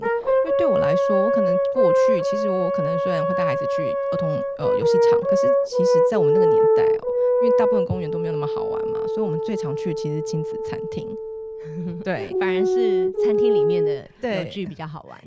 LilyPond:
\new Staff \with { instrumentName = "horn" } { \time 4/4 \tempo 4 = 137 ais'8 c''8 cis''2. | c''4 cis''2.~ | cis''2~ cis''8 b'8 ais'4 | cis''4 b'4 a'2 |
b'2 a'2~ | a'1~ | a'2.~ a'8. g'16 | fis'2 gis'2 | }